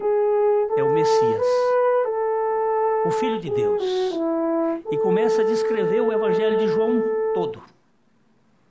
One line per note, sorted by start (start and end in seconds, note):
0.00 0.69 G#4
0.69 1.38 A4
1.38 2.04 B4
2.04 3.42 A4
3.47 3.79 G#4
3.79 4.11 F#4
4.11 4.80 E4
4.85 7.59 A4